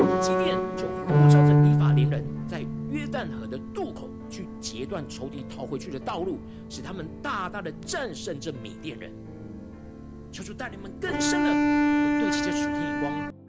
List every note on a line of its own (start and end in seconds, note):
0.00 1.10 F#3
1.10 2.19 D3
2.19 11.08 A3
11.10 13.30 D4